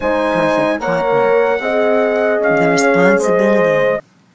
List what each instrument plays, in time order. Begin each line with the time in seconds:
0.00 bassoon G#3, horn D#4 C5, trumpet G#5
0.79 bassoon A#3, horn A#4 C#5, trumpet F#5
1.59 bassoon C4, horn G#4 D#5
2.39 bassoon C#4, trumpet F5
2.80 horn C#5
3.18 bassoon G#3, horn C5, trumpet D#5